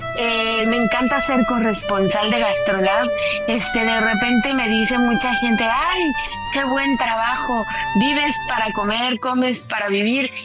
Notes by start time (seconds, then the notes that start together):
0.00 E5
1.82 D5
3.60 F#5
4.48 G5
5.82 A5
6.29 A#5
7.18 A5